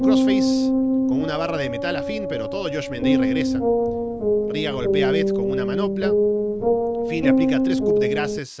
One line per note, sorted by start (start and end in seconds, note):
0.00 1.18 C4
1.18 2.98 C#4
3.01 3.59 C4
3.59 4.19 A#3
4.19 4.79 G#3
4.83 6.00 G3
6.00 6.60 G#3
6.61 7.21 A#3
7.22 7.80 C4
7.80 8.39 G#3